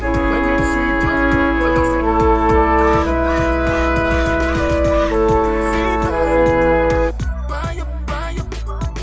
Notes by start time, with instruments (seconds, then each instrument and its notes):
0.00 bassoon C#3, clarinet E4, oboe G#4, flute C#5
1.04 bassoon C#4
1.56 bassoon B3
2.00 bassoon A3, oboe A4
2.53 flute D5
3.03 bassoon G#3, oboe B4, flute E5
4.58 flute D5
5.09 bassoon A3, oboe A4, flute C#5
6.09 bassoon E3, oboe G#4, flute B4